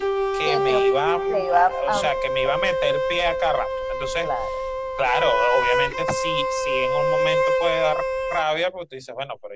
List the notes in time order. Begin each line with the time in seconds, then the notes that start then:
0.00 G4
1.68 C5
5.06 B4
5.92 C5